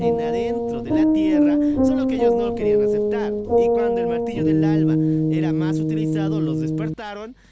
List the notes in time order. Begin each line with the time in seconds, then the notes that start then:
0.00 A#3
0.90 D#4
1.31 D4
1.76 C4
2.18 A#3
2.59 G#3
3.49 A#3
4.36 D#3